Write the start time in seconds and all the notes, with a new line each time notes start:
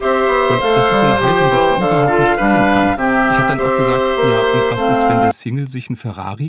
0.00 C4 G4 C5 E5
0.27 B3
0.60 A3 A4 F5
0.91 G3
1.18 F3 G4 G5
1.49 E3
1.78 D3 A4 F5
2.06 F4 A4
2.36 G3 D4 B4
2.95 C3 C4 G4 E5
3.55 C4 G4 C5
4.16 A#3
4.75 A3 C4 F5